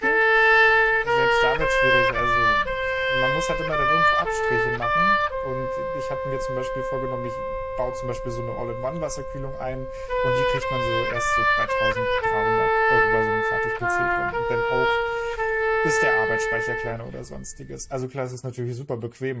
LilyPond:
\new Staff \with { instrumentName = "oboe" } { \time 4/4 \tempo 4 = 113 a'2 ais'4 c''4 | d''4 c''2 d''4 | a'4 d''4 c''2~ | c''1~ |
c''2. b'4 | c''4 d''4 c''8 b'8 a'4~ | a'2 f'4 ais'4~ | ais'4 a'2. | }